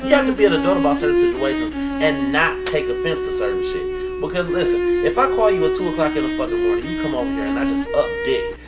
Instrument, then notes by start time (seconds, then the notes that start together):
viola
0.00 C4
0.37 C#4
1.00 F4
1.36 D#4
1.72 C#4
2.41 F#4
4.45 F4
5.14 F#4
5.78 D#4
6.47 F4
6.82 D#4
7.18 C#4
7.85 A#4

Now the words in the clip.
you have to be an adult about certain situations and not take offense to certain shit. Because listen, if I call you at two o'clock in the fucking morning, you come over here and I just up dick.